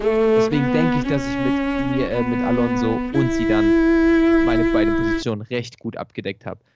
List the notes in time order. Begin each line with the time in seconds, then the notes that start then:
0.00 A3
0.51 B3
1.03 C#4
2.11 B3
3.13 E4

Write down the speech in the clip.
Deswegen denke ich, dass ich mit, Inie, äh, mit Alonso und sie dann meine beiden Positionen recht gut abgedeckt habe.